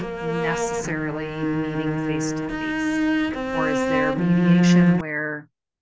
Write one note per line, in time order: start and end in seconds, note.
0.00 0.83 A#3
0.84 2.49 D#3
2.49 3.32 D#4
3.34 4.16 C4
4.16 5.00 F3